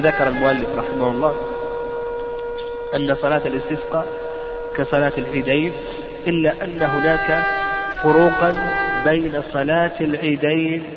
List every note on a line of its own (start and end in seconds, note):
0.00 0.29 G4
0.32 0.61 G#4
0.61 6.77 A#4
6.77 7.95 G4
7.95 8.54 F#4
8.54 9.13 G4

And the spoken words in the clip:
ذكر المؤلف رحمه الله أن صلاة الاستسقاء كصلاة العيدين إلا أن هناك فروقا بين صلاة العيدين